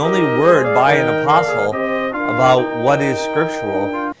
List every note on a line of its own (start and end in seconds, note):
0.00 0.42 D#4
0.00 0.42 G4
0.00 0.44 A#4
0.00 0.63 D#5
0.42 0.84 G#3
0.42 0.84 G#4
0.42 0.63 C5
0.63 0.82 D5
0.63 0.84 F5
0.82 1.28 D#3
0.82 1.47 A#4
0.82 1.25 D#5
0.82 1.27 G5
1.27 1.70 A#3
1.27 1.70 D5
1.27 1.70 F5
1.47 1.69 G#4
1.70 2.12 C4
1.70 2.11 G4
1.70 2.15 C5
1.70 2.13 D#5
2.11 2.54 D4
2.11 2.54 F4
2.11 4.12 A#4
2.11 2.55 F5
2.54 3.92 D#4
2.54 3.71 D#4
2.54 4.12 G5
3.71 4.12 D4
3.92 4.12 F4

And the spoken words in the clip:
only word by an apostle about what is scriptural